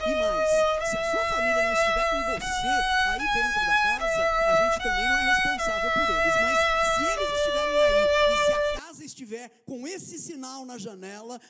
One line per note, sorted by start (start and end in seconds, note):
0.00 0.80 D#5
0.80 2.40 E5
2.41 3.19 F#5
3.19 3.99 G#5
4.00 4.79 E5
4.79 5.58 F#5
5.58 7.17 E5
7.17 8.77 D5